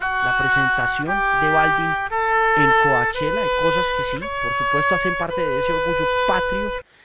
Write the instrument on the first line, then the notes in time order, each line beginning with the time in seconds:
oboe
0.00 F#4
1.06 G4
2.10 A4
3.14 B4
4.21 C#5
5.29 B4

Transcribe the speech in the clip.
la presentación de Balvin en Coachella. Hay cosas que sí, por supuesto, hacen parte de ese orgullo patrio,